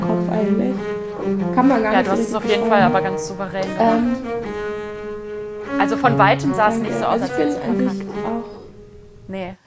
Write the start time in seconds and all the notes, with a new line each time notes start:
0.00 F3
0.36 G3
0.77 G#3
1.22 G3
1.40 F3
1.60 C4
2.00 G#3
2.41 A#3
2.79 D#3
3.66 D#4
3.85 D4
4.04 C4
4.23 A#3
4.44 G#3
5.66 C#4
6.04 C#3
6.44 F#3
6.87 A#3
7.28 B3
7.67 G3
8.13 G#3